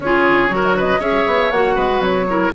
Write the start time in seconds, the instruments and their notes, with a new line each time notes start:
0.00 bassoon C#4, clarinet F4, oboe G#4, flute C#5
0.49 bassoon F#3, clarinet F#4, oboe A#4
0.76 oboe B4, flute D#5
0.99 bassoon C#4, clarinet G#4, oboe C#5, flute E5
1.26 bassoon B3
1.51 bassoon A#3, clarinet F#4, flute F#5
1.74 bassoon G#3, oboe B4
2.00 bassoon F#3, flute C#5
2.28 clarinet E4, oboe A#4